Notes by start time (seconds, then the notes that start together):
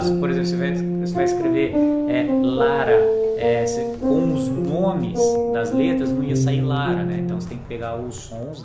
0.00 F3
1.14 F4
1.40 E4
1.72 D4
2.27 C4
2.57 A#3
2.85 A3
3.40 A#3
4.02 C4
4.56 F3
5.14 A#3
5.71 C4
6.28 C3
6.84 F3